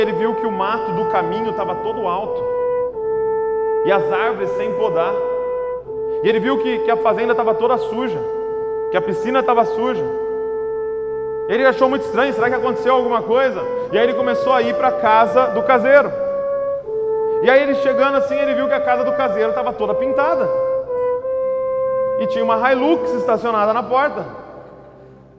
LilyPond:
\new Staff \with { instrumentName = "horn" } { \time 4/4 \tempo 4 = 82 a'2. b'4 | a'2 b'2 | a'1~ | a'1~ |
a'2~ a'8 b'8 cis''4 | d''2 cis''4 a'4 | cis''4 d''2 c''4~ | c''8 b'8 c''2 b'4 | }